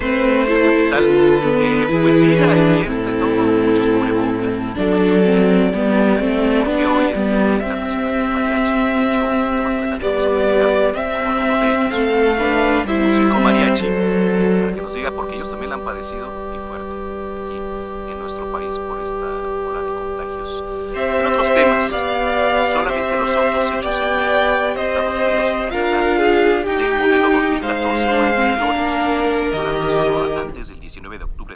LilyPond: <<
  \new Staff \with { instrumentName = "violin" } { \time 4/4 \tempo 4 = 63 c''4 b'2 a'4~ | a'4 d''2. | e''2~ e''8 d''4 e''8~ | e''8 f''4 e''4 d''4.~ |
d''1~ | d''2 e''4 f''4 | e''4 g''4 dis''4 f''4 | g''4 f''2 dis''4 | }
  \new Staff \with { instrumentName = "violin" } { \time 4/4 b'8 a'4. gis'4 e'4~ | e'4 a'4 g'2~ | g'1~ | g'8 a'8 b'8 c''2 b'8~ |
b'1~ | b'2 c''4 d''4 | c''4 d''4 c''4 ais'8 gis'8 | g'4 c''4 ais'2 | }
  \new Staff \with { instrumentName = "viola" } { \time 4/4 c'8 e'8 f'8 b8 e'8 d'8 c'4~ | c'4 d'8 c'8 b8 c'8 d'8 b8 | c'2~ c'8 g4 c'8~ | c'4 d'8 e'8 c'8 a'4 g'8~ |
g'1~ | g'1~ | g'2. f'4 | dis'4. d'16 c'16 d'4 g'4 | }
  \new Staff \with { instrumentName = "cello" } { \time 4/4 a4 d4 e4 a,4~ | a,4 fis4 g8 a8 b8 g8 | c'2~ c'8 b4 c'8~ | c'8 a4 g4 fis4 g8~ |
g1~ | g2 c'4 b4 | c'4 b4 c'4 d'4 | dis'4 gis4 ais4 dis4 | }
>>